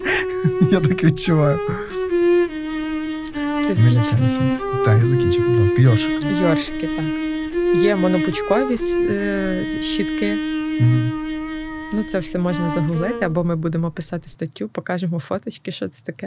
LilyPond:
\new Staff \with { instrumentName = "viola" } { \time 4/4 \tempo 4 = 144 fis'2. gis'4~ | gis'8 fis'8 f'4 dis'2 | d'4 dis'8 d'8 c'4 g'4 | f'2 dis'4 d'4 |
dis'2 f'4 dis'4 | gis'4 f'4 dis'2~ | dis'1~ | dis'2 d'4 ais4 | }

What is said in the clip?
Я так відчуваю. Ти Не лякайся. Так, я закінчив, будь ласка. Йоршик. Йоршики, так. Є монопучкові е, щітки. Угу. Ну, це все можна загуглити, або ми будемо писати статтю, покажемо фоточки, що це таке.